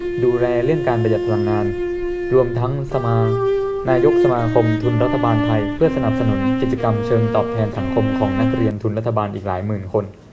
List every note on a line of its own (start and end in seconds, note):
0.00 2.88 F4
2.90 3.87 G4
3.87 4.35 F4
4.37 4.82 D#4
4.82 5.78 D4
5.82 6.77 C4
6.77 7.74 A#3
7.77 8.71 C4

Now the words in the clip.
ดูแลเรื่องการประหยัดพลังงานรวมทั้งสมานายกสมาคมทุนรัฐบาลไทย เพื่อสนับสนุนกิจกรรมเชิงตอบแทนสังคมของนักเรียนทุนรัฐบาลอีกหลายหมื่นคน